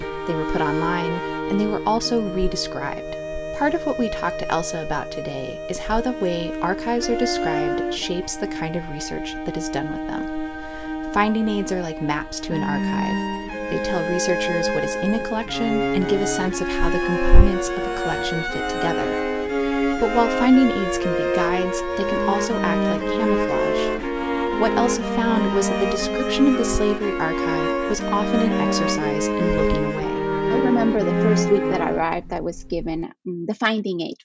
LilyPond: <<
  \new Staff \with { instrumentName = "violin" } { \time 4/4 \tempo 4 = 60 ais'2 dis''2~ | dis''2. f''4 | g''1~ | g''8 ais''4 gis''2 f''8 |
fis''8 gis''4 fis''2 f''8~ | f''4 dis''8 cis''4 dis''8 c''4 | ais'4 dis''2 cis''4 | dis''8 cis''8 c''4 ais'4 gis'4 | }
  \new Staff \with { instrumentName = "violin" } { \time 4/4 g'2 ais'2~ | ais'1~ | ais'1~ | ais'4. c''2 gis'8~ |
gis'8 cis''2 gis'4.~ | gis'8 cis''8 c''8 ais'4. gis'8 fis'8 | f'4 ais'4 gis'8 fis'8 f'4 | dis'2~ dis'8 cis'8 c'4 | }
  \new Staff \with { instrumentName = "viola" } { \time 4/4 dis'2 g'2~ | g'2. f'4 | dis'1~ | dis'2.~ dis'8 cis'8 |
dis'8 f'2 dis'4 cis'8 | dis'8 f'2 dis'4. | cis'8 c'8 ais16 c'16 ais8 c'4 cis'4 | ais4 gis4 g4 gis8 c'8 | }
  \new Staff \with { instrumentName = "cello" } { \time 4/4 dis1~ | dis2 dis'4 d'4 | dis'1~ | dis'8 g4 gis2 cis8~ |
cis8 cis'8 c'8 ais4 c'4 cis'8 | c'8 ais4. gis8 g8 gis8 a8 | ais8 gis8 g4 gis4 ais4 | g4 gis4 dis4 f8 dis8 | }
>>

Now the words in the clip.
They were put online, and they were also redescribed. Part of what we talked to Elsa about today is how the way archives are described shapes the kind of research that is done with them. Finding aids are like maps to an archive. They tell researchers what is in a collection and give a sense of how the components of a collection fit together. But while finding aids can be guides, they can also act like camouflage. What Elsa found was that the description of the slavery archive was often an exercise in looking away. I remember the first week that I arrived, I was given um, the finding aid